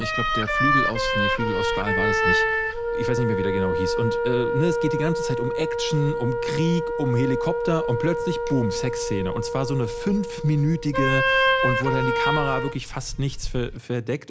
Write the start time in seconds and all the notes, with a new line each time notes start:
0.00 D#5
0.46 D5
0.94 C5
1.38 A#4
1.85 A4
2.74 A#4
10.93 C5
11.84 A#4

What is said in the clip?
Ich glaube, der Flügel aus, nee, Flügel aus Stahl war das nicht ich weiß nicht mehr, wie der genau hieß. Und äh, ne, es geht die ganze Zeit um Action, um Krieg, um Helikopter und plötzlich, boom, Sexszene. Und zwar so eine fünfminütige und wo dann die Kamera wirklich fast nichts verdeckt.